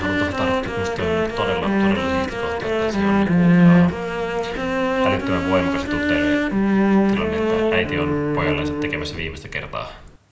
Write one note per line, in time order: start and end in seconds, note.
0.00 0.31 D4
0.31 0.64 C4
0.66 0.98 A#3
1.00 1.30 A3
1.30 1.62 A#3
1.65 1.95 G3
1.95 2.28 C4
2.29 2.61 A#3
2.62 2.93 A3
2.93 3.26 G3
3.28 3.89 F3
3.89 4.54 A#3
4.56 5.20 C4
5.20 5.85 C#4
5.86 6.51 D4
6.51 7.16 G3
7.17 7.83 A3
7.83 9.13 D3